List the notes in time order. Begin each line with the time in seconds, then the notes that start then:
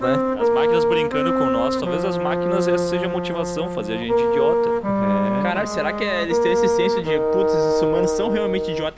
0.00 C4
0.38 A#3
1.09 C4
1.82 F3
4.07 A#3
4.82 G3
5.52 G#3
6.28 A#3
7.03 D#3